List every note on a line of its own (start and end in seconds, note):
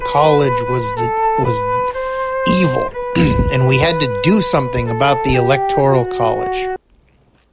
0.00 0.96 B4
0.96 1.44 A4
1.44 1.92 B4
1.93 2.90 C5
2.93 4.86 B4
4.86 5.33 A4
5.33 5.81 G4
5.84 6.76 F#4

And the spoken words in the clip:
college was the was evil, and we had to do something about the electoral college.